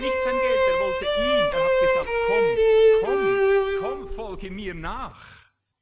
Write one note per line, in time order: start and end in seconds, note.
0.00 1.02 C5
1.02 1.52 D5
1.52 2.03 C5
2.06 2.56 A#4
2.56 3.05 A4
3.05 4.08 G4